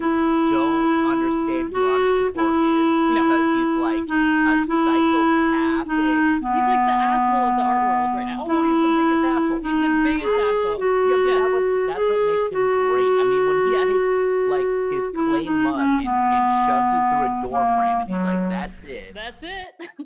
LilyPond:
\new Staff \with { instrumentName = "clarinet" } { \time 4/4 \tempo 4 = 103 e'2. fis'4 | e'2. dis'4 | e'2 dis'4 b4~ | b2~ b8 e'4.~ |
e'8 dis'4 gis'4 fis'4.~ | fis'8 gis'4 fis'2~ fis'8~ | fis'2 e'8 dis'8 cis'8 b8~ | b2 ais4 fis4 | }